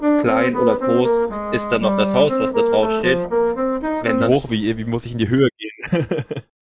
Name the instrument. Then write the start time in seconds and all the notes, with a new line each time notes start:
bassoon
0.00 D4
0.25 C4
0.53 B3
0.79 C4
1.02 A#3
1.29 G#3
1.80 G3
2.27 C4
2.52 A#3
2.81 A3
3.02 F3
3.29 A#3
3.54 C4
3.81 D#4
4.05 C4